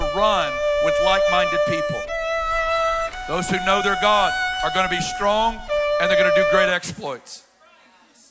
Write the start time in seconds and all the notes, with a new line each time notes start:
0.00 D5
2.07 E5
3.12 F#5
5.68 D5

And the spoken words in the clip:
run with like minded people. Those who know their God are going to be strong and they're going to do great exploits.